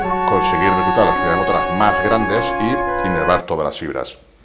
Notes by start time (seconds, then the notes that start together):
0.00 F#3 C#5 A5
0.07 F#4
1.14 C#4 G#5
2.29 F4
2.86 B4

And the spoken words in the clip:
conseguir reclutar las unidades motoras más grandes y inervar todas las fibras.